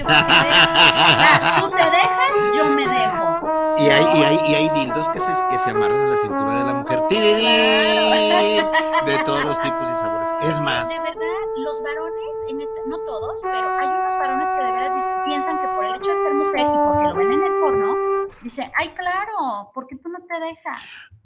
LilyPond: \new Staff \with { instrumentName = "trombone" } { \time 4/4 \tempo 4 = 105 e'2. fis'4 | gis'4 fis'8 e'8 dis'2~ | dis'8 e'8 fis'4 gis'4 cis'4 | dis'8 e'8 dis'2.~ |
dis'8 e'2. a'8~ | a'2.~ a'8 fis'8~ | fis'1 | g'4 d'4 g'2 | }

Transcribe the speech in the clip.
porque ah, tú te dejas, yo me dejo. Y hay, y hay, y hay dildos que se, que se amarran a la cintura de la mujer. ¡Tirirín! De todos los tipos y sabores. Es más, De verdad, los varones, en este, no todos, pero hay unos varones que de veras piensan que por el hecho de ser mujer y porque lo ven en el porno, dice, ay, claro, ¿por qué tú no te dejas?